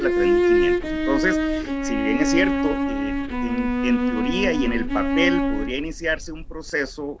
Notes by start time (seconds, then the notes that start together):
0.00 F4
0.83 D#4
1.66 C#4
3.29 B3
4.88 C#4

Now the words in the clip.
la 3500. Entonces, si bien es cierto, eh, en, en, teoría y en el papel podría iniciarse un proceso,